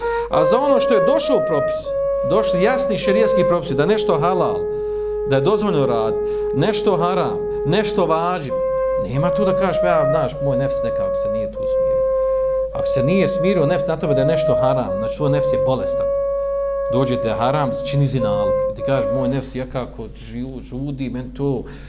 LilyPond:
\new Staff \with { instrumentName = "horn" } { \time 4/4 \tempo 4 = 99 ais'8 c''8 cis''4 dis''4 cis''4~ | cis''4 c''4 gis'2~ | gis'1~ | gis'2 c''4 cis''4 |
dis''4 cis''2 c''4~ | c''4 cis''2 dis''4~ | dis''8 cis''8 c''4 cis''2~ | cis''2 c''4 cis''4 | }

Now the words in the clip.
A za ono što je došao propis došli jasni šerijski propisi da nešto halal da je dozvoljno rad, nešto haram, nešto vađib, nema tu da kažeš, pa ja, znaš, moj nefs nekako se nije tu smirio. Ako se nije smirio nefs na tome da je nešto haram, znači tvoj nefs je bolestan, dođe da je haram, čini zinalog. I ti kažeš, moj nefs ja kako živu, žudi, men to,